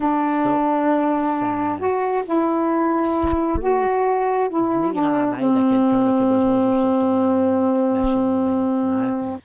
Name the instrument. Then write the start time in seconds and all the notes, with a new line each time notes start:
saxophone
0.00 D4
1.78 F#4
2.24 E4
3.59 F#4
4.49 E4
4.93 D4
5.35 C4